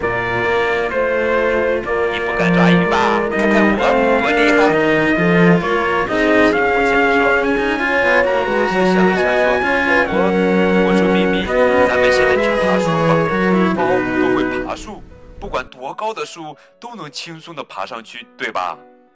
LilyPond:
<<
  \new Staff \with { instrumentName = "trumpet" } { \time 4/4 \tempo 4 = 131 d''2 c''2 | d''2.~ d''16 dis''8.~ | dis''16 f''2 dis''4.~ dis''16~ | dis''16 cis''4 dis''4 f''4.~ f''16~ |
f''16 gis''4.~ gis''16 ais''2 | gis''2 fis''2~ | fis''4 dis''2 e''8 dis''8 | cis''2 b'2 | }
  \new Staff \with { instrumentName = "horn" } { \time 4/4 ais'2 c''2 | ais'1~ | ais'16 c''4 ais'2 a'8.~ | a'16 ais'4 gis'2~ gis'8.~ |
gis'4 cis''4. b'8 cis''8 ais'8 | dis''4 cis''8 b'8 ais'2~ | ais'4 fis'4 b'2~ | b'4 ais'4 fis'2 | }
  \new Staff \with { instrumentName = "cello" } { \time 4/4 f'1~ | f'2.~ f'16 dis'8.~ | dis'16 c'4 d'4 dis'4 f'8.~ | f'4~ f'16 dis'4 cis'4.~ cis'16~ |
cis'8 dis'8 f'4 fis'2~ | fis'4 f'4 cis'2~ | cis'4 b4 fis'4 gis'4~ | gis'4 fis'8 e'8 dis'2 | }
  \new Staff \with { instrumentName = "cello" } { \time 4/4 ais,4 ais4 a2 | ais4~ ais16 f4 gis4 g8.~ | g16 a4 ais4 dis4 f8.~ | f16 ais4 c'4 cis'4.~ cis'16~ |
cis'4. b8 ais8 gis8 fis4 | b4 cis'4 fis2~ | fis4 b8 cis'8 b8 ais8 gis8 fis8 | e4 fis4 b,2 | }
>>